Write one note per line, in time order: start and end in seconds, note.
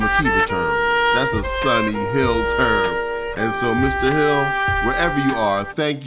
0.00 0.23 G4
0.23 0.47 A4
0.48 1.43 A#4
1.43 1.91 C5
1.93 3.37 A#4
3.37 5.74 G4